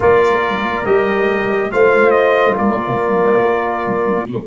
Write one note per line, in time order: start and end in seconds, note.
0.00 0.85 A#3
0.00 0.84 F4
0.00 1.71 A#4
0.00 0.85 D5
0.85 1.71 G3
0.85 1.71 G4
0.85 1.71 D#5
1.71 2.57 A3
1.71 4.25 F4
1.71 2.58 C5
1.71 2.10 F5
2.10 2.53 D#5
2.57 4.25 A#3
2.57 4.25 A#4
2.57 4.25 D5